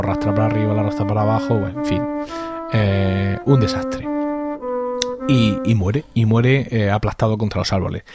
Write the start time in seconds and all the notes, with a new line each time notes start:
0.00 D4
1.14 C#4
1.73 D4
2.28 E4
2.87 F4
3.45 C4
4.01 D4
4.59 B3
5.17 C4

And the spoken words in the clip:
arrastra para arriba, lo arrastra para abajo, en fin, eh, un desastre y, muere, y muere eh, aplastado contra los árboles.